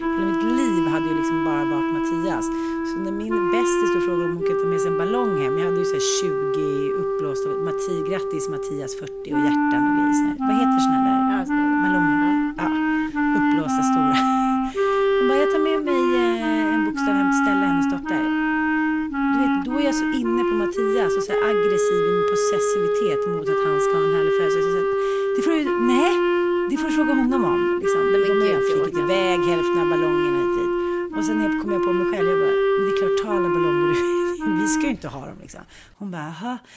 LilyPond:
\new Staff \with { instrumentName = "clarinet" } { \time 4/4 \tempo 4 = 55 e'2. f'4 | g'1~ | g'8 d'4 c'4 d'4 dis'8 | d'8 c'4 g'4 f'8 dis'8 cis'8~ |
cis'8 dis'4 cis'8 dis'8 f'8 g'8 gis'8~ | gis'4. g'2 f'8~ | f'8 dis'8 f'8 g'4 f'4.~ | f'8 dis'8 f'8 g'4 f'4 dis'8 | }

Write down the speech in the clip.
Hela mitt liv hade ju liksom bara varit Mattias. Så när min bästis då frågade om hon kunde ta med sig en ballong hem. Jag hade ju så här 20 uppblåsta, Matti, grattis Mattias 40 och hjärtan och grejer. Såna här. Vad heter såna där Ja, såna där. ballonger? Ja. Ja, uppblåsta stora. Hon bara, jag tar med mig eh, en bokstav hem till Stella, hennes dotter. Du vet, då är jag så inne på Mattias och så aggressiv i min possessivitet mot att han ska ha en härlig födelsedag. Det får du, nej, det får du fråga honom om. Liksom. Nej, De har gud, flugit iväg hälften av ballongerna hit dit. Och sen kom jag på mig själv, jag bara, men det är klart, ta alla ballonger du Vi ska ju inte ha dem liksom. Hon bara, jaha.